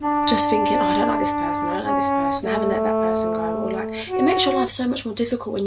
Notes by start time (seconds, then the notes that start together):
0.00 D4
1.82 C#4
2.39 A3
4.07 F#4